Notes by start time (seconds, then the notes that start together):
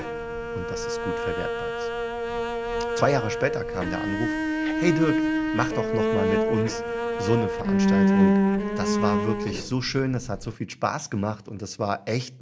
0.00 A#3
3.84 D#4
5.70 A3
6.69 A#3
7.64 G3
8.58 G#3